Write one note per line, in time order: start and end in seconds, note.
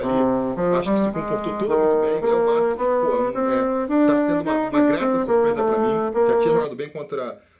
0.02 0.56 C3
0.56 0.83 F3
0.84 1.12 G3
1.12 1.67 G#3
1.67 2.20 D#3
2.20 2.76 A#3
2.77 3.32 B3
3.33 3.88 C4
3.88 4.43 D4
4.44 4.71 D#4
4.71 4.98 D4
4.98 5.26 C4
5.27 5.55 A#3
5.56 6.11 A3
6.13 6.65 A#3